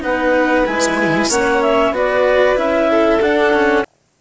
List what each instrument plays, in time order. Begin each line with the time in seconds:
0.00 bassoon B3, cello D#4, violin B4, clarinet F#5
0.66 bassoon G#3, cello E4, clarinet G#5
1.29 bassoon A#3, cello C#4, violin C#5, clarinet F#5
1.61 clarinet E5
1.90 bassoon B3, cello F#4, violin B4, clarinet D5
2.55 bassoon C#4, cello E4, clarinet E5
2.90 violin A4
3.20 bassoon D4, cello D4, clarinet F#5
3.53 cello C#4